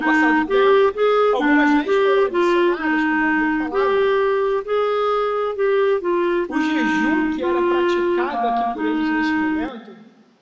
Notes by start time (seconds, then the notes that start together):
0.00 D#4
0.47 G4
0.94 G#4
1.37 D4
1.84 G4
2.30 F4
2.77 D#4
3.71 G4
4.64 G#4
5.56 G4
6.00 F4
6.48 D#4
7.39 F4
8.29 A#3
8.75 D#4